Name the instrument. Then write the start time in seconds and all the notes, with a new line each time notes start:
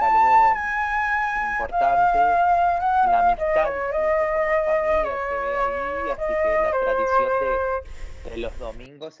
flute
0.00 A5
0.54 G#5
1.71 F5
2.80 F#5
3.06 F5
3.37 D#5
3.64 C#5
3.92 D#5
5.04 C#5
6.17 D#5
6.72 C5